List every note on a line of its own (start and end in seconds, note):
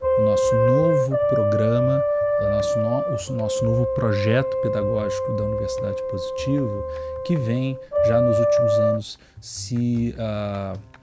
0.00 1.09 C5
1.11 3.26 D5
3.26 7.90 C5
7.91 9.00 D5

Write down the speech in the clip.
o nosso novo programa, o nosso, no, o nosso novo projeto pedagógico da Universidade Positivo, que vem já nos últimos anos se uh,